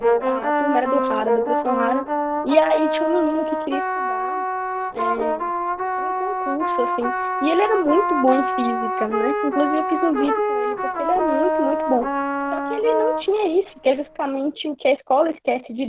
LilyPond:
\new Staff \with { instrumentName = "trombone" } { \time 4/4 \tempo 4 = 145 ais8 c'8 d'4 c'4 ais8 d'8 | c'4 d'4 dis'2~ | dis'4 fis'2. | f'8 dis'8 f'4 fis'2 |
f'4 fis'2 f'4 | fis'2 gis'4 fis'4~ | fis'8 gis'16 a'16 gis'4 fis'8 e'8 dis'4~ | dis'4 cis'2 dis'4 | }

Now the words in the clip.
a turma era do Rara, do professor Rara, e aí tinha um menino que queria estudar é, para um concurso, assim, e ele era muito bom em física, né? Inclusive eu fiz um vídeo com ele, porque ele é muito, muito bom. Só que ele não tinha isso, que é justamente o que a escola esquece de